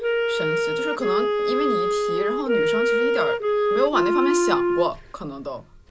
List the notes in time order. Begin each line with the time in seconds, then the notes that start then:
0.00 A#4
0.98 G#4
2.45 A#4
3.40 G#4
3.92 F4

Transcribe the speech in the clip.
神奇，就是可能因为你一提，然后女生其实一点没有往那方面想过，可能都，